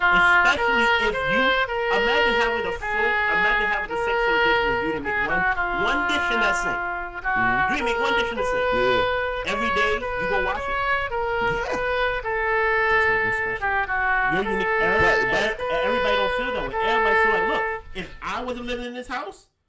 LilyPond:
\new Staff \with { instrumentName = "oboe" } { \time 4/4 \tempo 4 = 108 f'4 ais'4 c''4 ais'4~ | ais'4 gis'2 ais'4~ | ais'4 gis'8 fis'8 f'2~ | f'4 fis'4 ais'4 b'4~ |
b'4 cis''4 b'4 cis''4 | ais'4 b'4 a'2~ | a'8 g'8 fis'4 a'2 | b'2 a'2 | }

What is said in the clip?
Especially if you imagine having a full, imagine having a sink full of dishes and you didn't make one one dish in that sink. Mm-hmm. You didn't make one dish in the sink. Yeah. Every day you go wash it. Yeah. Guess what? You're special. You're unique. Every- But- but- er- everybody don't feel that way. Everybody feel like, look, if I wasn't living in this house,